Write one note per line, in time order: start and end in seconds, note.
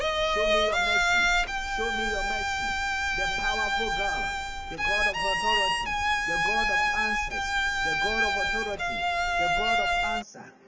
0.00 0.72 D#5
0.72 1.45 F5
1.47 4.76 G5
4.77 5.14 G#5
5.14 5.85 A#5
5.85 7.30 G#5
7.30 8.76 G5
8.78 10.22 F5